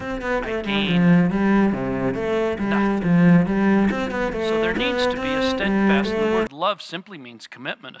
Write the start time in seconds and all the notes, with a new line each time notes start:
0.00 C4
0.21 B3
0.44 A3
0.64 G3
0.87 F3
1.30 G3
1.72 C3
2.14 A3
2.58 G3
3.03 F3
3.46 G3
3.90 C4
4.10 B3
4.32 A3
4.77 B3
5.16 C4
5.63 G3
6.04 A3